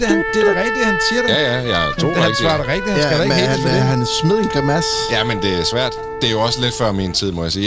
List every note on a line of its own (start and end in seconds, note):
0.01 1.63 A4
1.63 1.96 D5
1.96 2.61 C#5
2.62 3.24 B4
3.24 7.15 A4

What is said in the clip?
Det, han, det er da rigtigt, han siger det. Ja, ja, jeg er to han, svarer da rigtigt. Han skal da Ja, ikke han, for det. han smed en grimasse. Ja, men det er svært. Det er jo også lidt før min tid, må jeg sige.